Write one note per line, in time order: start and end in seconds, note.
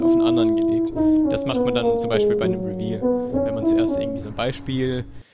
0.00 0.90 E4
0.95 1.24 D#4
1.24 1.53 C#4
1.53 1.82 B3
1.82 2.11 A#3
2.11 2.41 G#3
2.42 3.01 F#3
3.01 3.31 B3
3.33 3.62 C#4
3.62 3.88 E4
3.88 4.18 C#4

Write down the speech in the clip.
auf einen anderen gelegt. Das macht man dann zum Beispiel bei einem Reveal. Wenn man zuerst irgendwie so ein Beispiel,